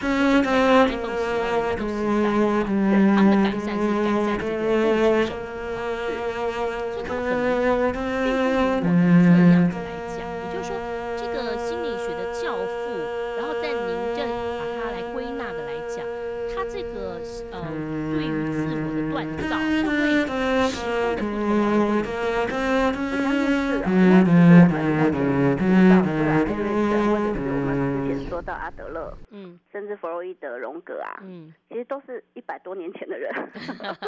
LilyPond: \new Staff \with { instrumentName = "cello" } { \time 4/4 \tempo 4 = 68 cis'8 c'8 ais4 gis4 g4 | gis4 a4 ais2 | b4 c'4 f4 ais4~ | ais1~ |
ais1 | dis2 dis'8 d'8 c'8 ais8 | gis4 ais8 c'8 cis'4 fis8 f8 | dis8 cis8 fis8 dis8 gis4 cis4 | }